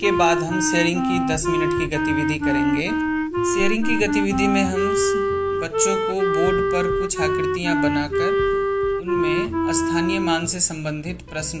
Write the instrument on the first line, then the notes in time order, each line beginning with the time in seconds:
clarinet
0.00 F4
0.46 D#4
0.90 C4
1.41 F4
1.90 D#4
2.37 D4
2.82 D#4
3.30 F4
3.78 D#4
4.02 D4
4.26 C4
4.72 G4
5.70 A4
6.15 G4
7.12 F#4
7.60 D4
8.09 G4
9.03 F4
9.48 E4